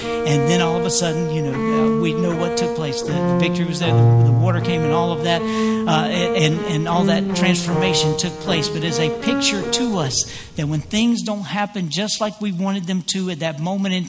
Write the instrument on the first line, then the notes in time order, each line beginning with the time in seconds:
double bass
0.00 A#3
1.55 A3
2.32 A#3
3.10 F3
3.85 A#2
4.61 A#3
5.37 A3
6.15 A#3
6.54 G#3
6.94 G3
7.30 F3
7.71 D#3
8.51 G#3
8.87 A#3
9.21 C#4
9.62 A#3